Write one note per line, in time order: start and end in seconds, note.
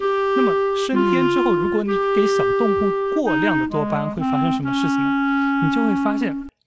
0.00 0.92 G4
0.92 1.84 F4
1.85 3.23 G4
3.23 3.68 D#4
3.68 4.15 G#3
4.17 4.61 C4
4.61 6.45 C#4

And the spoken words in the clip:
那么升天之后，如果你给小动物过量的多巴胺，会发生什么事情呢？你就会发现，